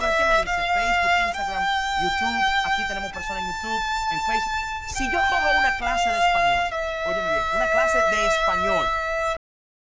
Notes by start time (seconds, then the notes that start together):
0.00 E5
0.45 F5
1.33 G5
3.13 A5
4.95 G5
5.81 F5
6.71 E5